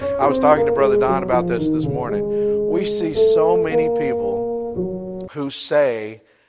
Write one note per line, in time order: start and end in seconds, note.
0.00 0.24 C#4
0.26 0.53 C4
0.56 0.78 A#3
0.78 1.04 G#3
1.07 1.31 F#3
1.31 1.56 F3
1.56 1.83 D#3
1.83 2.08 C#3
2.08 3.13 G#3
3.15 3.67 A3
3.70 4.75 A#3
4.75 5.28 F#3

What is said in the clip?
I was talking to Brother Don about this this morning. We see so many people who say,